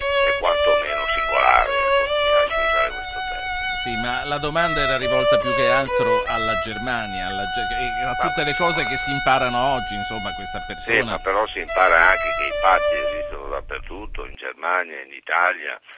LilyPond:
\new Staff \with { instrumentName = "violin" } { \time 4/4 \tempo 4 = 144 cis''4 d''4 e''2 | cis''4 d''4 e''4 fis''4~ | fis''2. e''4 | d''4 cis''4 b'4 e''4 |
fis''1~ | fis''1~ | fis''1 | e''2 d''2 | }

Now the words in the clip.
è quantomeno singolare, ecco, mi lascio usare questo termine. Sì, ma la domanda era rivolta più che altro alla Germania, alla, a tutte le cose che si imparano oggi, insomma, questa persona. Sì, ma però si impara anche che i pazzi esistono dappertutto, in Germania, in Italia,